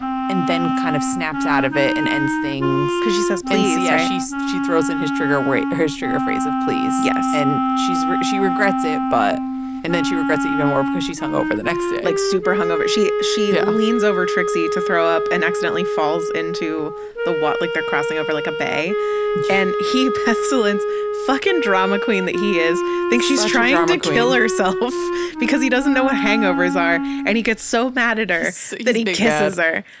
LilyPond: \new Staff \with { instrumentName = "clarinet" } { \time 4/4 \tempo 4 = 70 c'4. cis'8 dis'4 f'4 | c'4 cis'2 c'4~ | c'2.~ c'8 cis'8~ | cis'4 dis'8 f'8 g'8 gis'4.~ |
gis'1 | ais'2 gis'2~ | gis'4 ais'4 f'2 | fis'4 f'8 dis'8 cis'2 | }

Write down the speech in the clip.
And then kind of snaps out of it and ends things. Because she says, so, "Please." yeah, right? she she throws in his trigger his trigger phrase of please. Yes. and she's re- she regrets it, but and then she regrets it even more because she's hungover the next day. like super hungover. She she Yeah. leans over Trixie to throw up and accidentally falls into the what like they're crossing over like a bay. And he pestilence fucking drama queen that he is thinks she's Such trying to drama kill herself because he doesn't know what hangovers are and he gets so mad at her He's- that he's he kisses her.